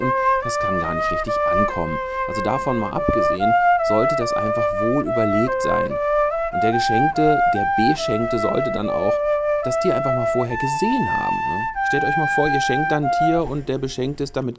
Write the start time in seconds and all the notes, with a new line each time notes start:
0.00 C5
0.41 D5
0.83 D#5
1.26 D5
1.68 C5
2.95 D5
3.38 F5
3.78 E5
4.20 D5
5.05 E5
5.47 C5
5.89 D5
6.30 E5
6.51 F5
6.71 G5
7.13 F5
7.54 G5
7.96 E5
8.82 D5
9.62 E5
10.48 A5
11.74 G5
13.01 F5